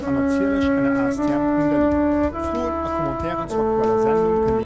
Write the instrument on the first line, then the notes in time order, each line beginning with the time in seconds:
bassoon
0.00 C#4
1.16 D4
2.32 E4
3.49 A3